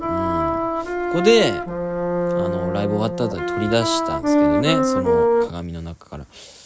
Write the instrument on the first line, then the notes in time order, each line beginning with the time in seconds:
bassoon
0.00 E4
0.85 F4
1.66 F3
3.35 F4
3.78 E4
4.22 D4
4.64 C4
5.03 A#3